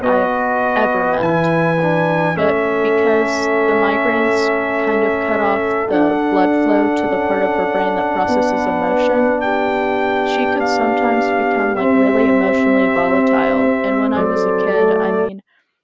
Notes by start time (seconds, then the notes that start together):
0.00 B3 F#4 B4 D#5
1.17 E3 E4 G#5
1.81 D4
2.34 A3 C#4 A4 E5
5.88 D4 F#5
7.06 C#4
8.26 B3 B4
9.40 G4 G5
10.59 F5
11.75 C4 E5
14.13 F#3 A4 D5
14.72 A3